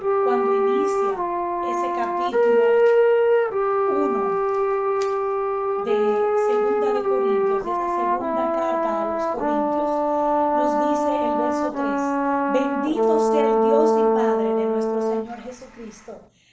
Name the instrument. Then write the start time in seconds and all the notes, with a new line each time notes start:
trombone
0.00 G4
1.16 F4
2.32 A#4
3.51 G4
5.86 G#4
7.03 G4
7.63 F4
8.20 E4
9.39 D4
11.72 C#4
12.91 A3